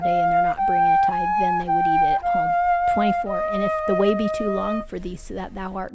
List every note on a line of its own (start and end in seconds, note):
0.00 0.54 F5
0.57 1.09 G5
1.09 1.63 G#5
1.67 2.21 G5
2.21 3.25 F5
3.25 4.87 D#5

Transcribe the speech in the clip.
day and they're not bringing a tithe, then they would eat it at home. 24. And if the way be too long for thee, so that thou art